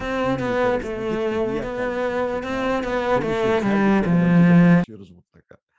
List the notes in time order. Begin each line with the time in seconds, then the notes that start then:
0.00 C4
0.39 B3
0.83 A3
1.62 B3
2.43 C4
2.83 B3
3.22 A3
3.62 G3
4.05 F3